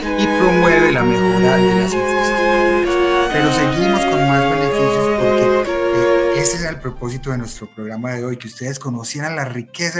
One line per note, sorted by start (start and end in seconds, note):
0.00 0.94 G#3
0.00 0.47 D#4
0.00 0.93 B4
0.00 0.97 G#5
0.50 0.96 F4
0.93 1.89 F#3
0.93 2.36 F#4
0.93 1.87 A#4
0.93 1.91 A#5
1.89 2.83 G#3
1.89 2.84 C5
1.89 2.85 G#5
2.36 3.30 F4
2.83 3.30 A#3
2.83 3.29 C#5
2.83 3.80 F#5
3.29 3.74 C4
3.29 3.76 D#4
3.29 4.22 D#5
3.74 4.68 C#4
3.74 3.99 F4
3.74 4.72 F5
4.00 4.24 F#4
4.26 5.17 G#4
4.26 5.18 C#5
4.71 5.65 G#3
4.71 5.64 D#5
5.17 5.64 F#4
5.17 5.64 C5
5.64 6.59 A#3
5.64 6.58 F4
5.64 6.60 A#4
5.64 6.58 C#5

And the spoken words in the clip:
y promueve la mejora de las infraestructuras pero seguimos con más beneficios porque eh, ese es el propósito de nuestro programa de hoy, que ustedes conocieran la riqueza